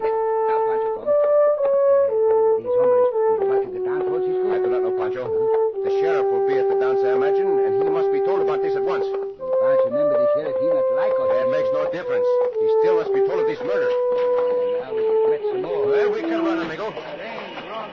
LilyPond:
\new Staff \with { instrumentName = "horn" } { \time 4/4 \tempo 4 = 115 a'2 d''4 cis''4 | a'4 b'4 a'8 g'8 fis'4~ | fis'2 a'4 g'4~ | g'1~ |
g'2 c''4 d''4 | c''2. b'4 | a'4 g'8 a'8 b'2~ | b'8 a'4 gis'16 fis'16 gis'4 e'4 | }